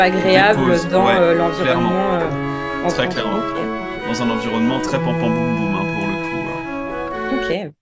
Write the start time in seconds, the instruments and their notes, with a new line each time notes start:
0.00 double bass G#3, cello D#4, saxophone G#4, oboe C5
0.24 double bass F#3
0.44 double bass F3, cello C#4, oboe C#5
0.86 double bass F#3, saxophone A#4, oboe D#5
1.31 double bass G#3, saxophone G#4
1.76 cello C4
2.21 double bass C#3, cello E4, oboe C#5
2.68 double bass C#4
2.89 double bass B3
3.12 double bass A3, saxophone C#5, oboe E5
3.33 double bass G#3
3.54 double bass A3, oboe F#5
3.77 double bass F#3
3.98 double bass B3, cello D#4, saxophone B4
4.22 double bass A3, cello C#4
4.43 double bass G#3, cello D#4
4.65 double bass F#3
4.89 double bass E3, cello E4, oboe G#5
6.24 double bass E4
6.45 double bass D#4
6.64 double bass C#4, saxophone C#5
6.90 double bass B3
7.11 double bass A3, cello F#4, oboe F#5